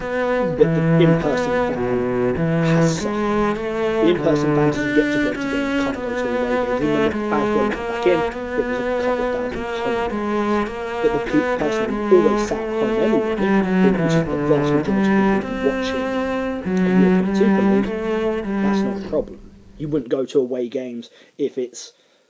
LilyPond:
\new Staff \with { instrumentName = "cello" } { \time 4/4 \tempo 4 = 101 b4 e4 b4 b,4 | e4 gis4 a4 d4 | d'4 cis'4 b4. a8 | gis4 ais4 b2 |
ais4 gis4 ais4 b8 a8 | gis4 a4. g8 fis8 e8 | d4 g4 c'2 | fis4 g4 a4 g4 | }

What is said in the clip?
but the in person fan has suffered. The in-person fan doesn't get to go to games, can't go to away games. Even when the fans were allowed back in, it was a couple of thousand home fans. But the pe- person who always sat at home anyway, who which is the vast majority of people who'd be watching a European Super League, that's not a problem. You wouldn't go to away games if it's